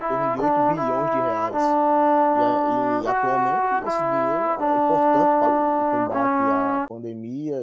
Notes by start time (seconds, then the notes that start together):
0.00 E4
0.40 D4
0.76 E4
1.52 D4
3.06 F#4
3.85 E4
4.58 D4
6.13 C#4